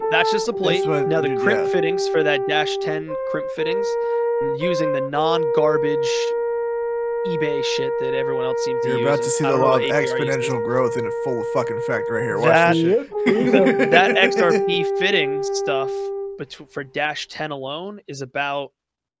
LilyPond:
\new Staff \with { instrumentName = "horn" } { \time 4/4 \tempo 4 = 117 a'4 g'2.~ | g'2 c''4 ais'4~ | ais'4 c''4 ais'2~ | ais'1~ |
ais'1~ | ais'1~ | ais'4. gis'8 g'2~ | g'1 | }